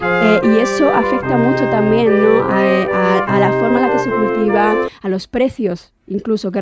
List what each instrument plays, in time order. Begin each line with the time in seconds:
0.00 tuba F3, trombone G#4, horn C5, trumpet F5
0.41 tuba G3, trombone G4, trumpet D5
0.83 horn B4
1.01 trombone F4
1.22 tuba C3, trombone D#4, horn G4, trumpet C5
2.04 tuba G3, trombone G4, horn B4, trumpet D5
2.41 tuba C4, horn C5
2.49 trumpet D#5
2.83 tuba G3, horn B4, trumpet D5
3.08 trombone F4
3.26 tuba C3, trombone D#4, horn G4, trumpet C5
3.66 tuba C4
3.85 tuba A#3, trombone D4
4.07 tuba A3, trombone C4, horn F4
4.47 trombone A#3, tuba A#3, trumpet D5
4.70 tuba A3, trombone C4